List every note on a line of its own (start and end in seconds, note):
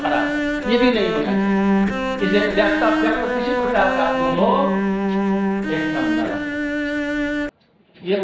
0.00 0.62 D4
0.62 0.93 B3
0.96 1.25 A3
1.25 1.87 G3
1.89 2.18 C4
2.18 2.50 D4
2.53 3.13 D#4
3.13 3.76 B3
3.77 4.38 C4
4.38 5.63 G3
5.63 6.25 D#4
6.28 7.49 D4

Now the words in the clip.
खराब है। ये भी नहीं होना चाहिए। इसलिए व्यक्त अव्यक्त किसी प्रकार का अनुभव एकदम न रहेगा ये